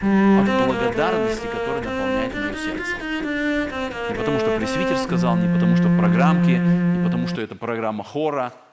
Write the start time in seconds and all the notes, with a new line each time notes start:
0.01 G3
0.46 C4
0.69 A#3
0.93 A3
1.37 A#3
1.84 C4
2.32 D4
2.53 D#4
2.78 F4
3.00 D#4
3.23 D4
3.70 C4
3.91 A#3
4.16 A3
4.61 C4
5.08 F3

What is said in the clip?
от благодарности, который наполняет мое сердце– не потому, что пресвитер сказал, не потому, что программки, не потому, что это программа хора,